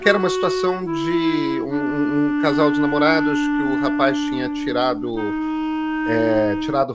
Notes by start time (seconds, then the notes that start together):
0.00 F#4
0.83 E4
1.68 D4
5.14 D#4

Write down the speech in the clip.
que era uma situação de um, um casal de namorados que o rapaz tinha tirado é, tirado